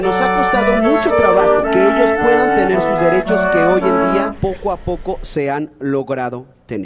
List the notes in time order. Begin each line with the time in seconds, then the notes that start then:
0.00 F#3 A4 D5 F#5
0.52 G3 B4 E5
0.80 A3 A4 C#5
1.07 A#3 D5
1.35 D4 G4
1.61 A3 C#4 A4 E5
2.15 D3 D4 F#5
2.43 C#4
2.69 E3 B3 E5
2.96 G#4
3.22 F#3 A3 F#4 D5
3.51 G#3 B3
3.78 A3 C#4 E4 C#5
4.06 G#3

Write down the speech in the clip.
nos ha costado mucho trabajo que ellos puedan tener sus derechos que hoy en día poco a poco se han logrado